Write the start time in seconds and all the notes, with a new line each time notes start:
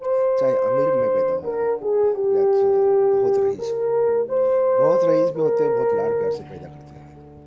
0.00 C5
1.43 A#4
1.81 G#4
2.14 G4
3.58 A#4
4.28 C5
5.34 A#4